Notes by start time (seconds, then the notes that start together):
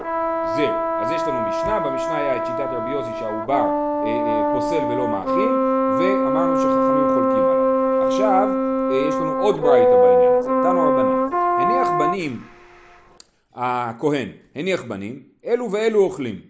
0.00 E4
3.48 D4
5.22 C4
9.57 B3
10.44 C4
11.30 F4